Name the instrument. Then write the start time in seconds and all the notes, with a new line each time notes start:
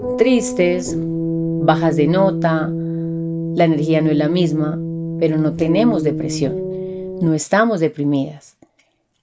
tuba
0.00 B3
0.86 E3
5.57 D#3
6.43 F#3